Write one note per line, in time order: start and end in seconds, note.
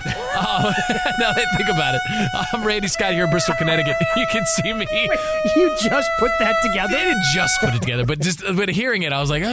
0.00 2.90 F#5
2.93 4.86 E5
4.86 5.81 D#5
5.81 6.77 E5
6.77 7.74 F#5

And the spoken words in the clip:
Uh, now that I think about it, I'm Randy Scott here in Bristol, Connecticut. You can see me. Wait, you just put that together? They didn't just put it together, but just but hearing it, I was like, oh